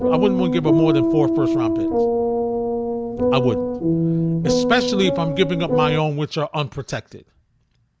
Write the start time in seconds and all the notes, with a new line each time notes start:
0.00 B3
0.66 E4
1.91 A#3
3.18 B3
3.80 E3
4.44 B3
5.03 C#4
5.69 B3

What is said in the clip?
I wouldn't want to give up more than four first round picks. I wouldn't, especially if I'm giving up my own, which are unprotected.